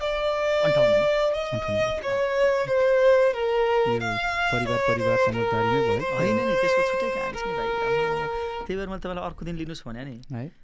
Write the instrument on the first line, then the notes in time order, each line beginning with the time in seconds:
violin
0.00 D5
1.33 D#5
2.02 C#5
2.67 C5
3.33 A#4
4.00 F5
4.65 C#5
4.98 C5
5.32 A#4
5.99 C5
7.33 A#4